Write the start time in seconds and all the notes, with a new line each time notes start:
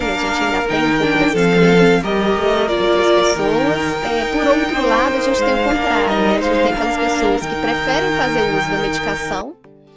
0.00 A#3 D4 A#4 F5
0.68 D#3 D#4 G5
1.00 D4
1.32 F3 C4 A4 F5
2.02 G3 G4 A#4 D#5
2.36 A3
2.67 A#3 F4 D5
3.35 D#3 D#4 G5
4.05 D#4
4.36 D4
4.71 C4 C5
5.07 A#3
5.37 G#3 F5
5.72 A#3 D4 A#4
6.05 G3 D#4 D#5
6.37 G#3 C5 F5
6.74 A#3 D4 A#4
7.40 D#3 D#4 G5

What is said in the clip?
E a gente ainda tem um pouco dessas crenças entre as pessoas. É, por outro lado, a gente tem o contrário, né? A gente tem aquelas pessoas que preferem fazer uso da medicação